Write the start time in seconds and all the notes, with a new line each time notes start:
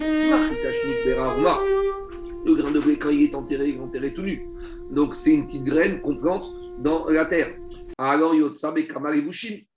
0.00 D#4
0.49 A#4
1.26 G#4
1.54 G4
2.05 F4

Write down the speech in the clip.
Machita Shnik Bera Le grain de blé, quand il est enterré, il est enterré tout nu. Donc, c'est une petite graine qu'on plante dans la terre. Alors, Yotsabe Kamaribushin.